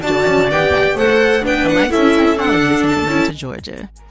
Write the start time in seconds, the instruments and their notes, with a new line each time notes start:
0.00 double bass D4, viola F#4, clarinet D5, violin A5
0.25 double bass C#4
0.49 double bass B3, viola G4, violin G5
0.94 double bass A3, viola A4, clarinet C5, violin F#5
1.42 double bass B3, viola D4, clarinet B4, violin G5
1.68 violin F#5
1.89 double bass C#4, viola E4, clarinet A4, violin E5
2.36 viola D4, double bass D4, violin F#5
2.86 violin A5
3.06 double bass C#4, viola E4